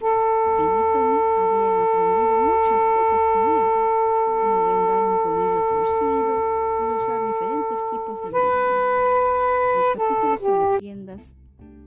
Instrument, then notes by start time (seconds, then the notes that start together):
saxophone
0.00 A4
8.31 B4
9.96 A4
10.39 G4